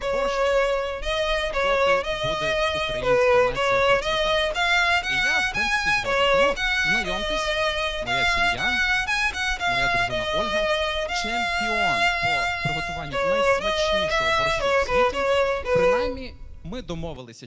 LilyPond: \new Staff \with { instrumentName = "violin" } { \time 4/4 \tempo 4 = 119 cis''2 dis''4 cis''4 | dis''2 b'4 cis''4 | dis''4 f''4 fis''4 gis''4 | cis''4 fis''4 dis''2 |
f''4 fis''4 gis''8 fis''8 f''4 | dis''2 f''2~ | f''2 cis''4 dis''4 | e''4 cis''8 b'8 cis''4 b'4 | }